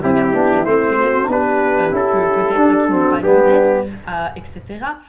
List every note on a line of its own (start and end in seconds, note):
0.00 0.33 C4
0.00 0.96 E4
0.00 0.33 E4
0.00 0.64 G4
0.33 0.64 B3
0.33 0.65 D4
0.64 1.27 A3
0.64 1.29 C4
0.64 1.28 C5
0.98 1.30 F#4
1.27 1.91 B3
1.27 1.91 D4
1.27 2.90 G4
1.27 1.95 B4
1.91 2.55 C#4
1.91 2.55 E4
1.91 3.22 A4
2.55 3.18 D4
2.55 2.89 D4
2.89 3.21 C4
2.89 3.19 F#4
3.19 3.89 G3
3.19 3.86 B3
3.19 3.83 D4
3.19 3.86 G4